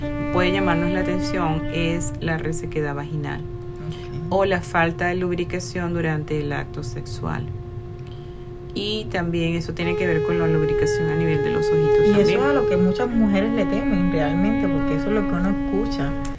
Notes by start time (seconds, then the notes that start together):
0.00 D4
2.18 F4
9.81 G#4
13.10 C#4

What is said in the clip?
puede llamarnos la atención es la resequedad vaginal o la falta de lubricación durante el acto sexual. Y también eso tiene que ver con la lubricación a nivel de los ojitos. Y eso es a lo que muchas mujeres le temen realmente, porque eso es lo que uno escucha.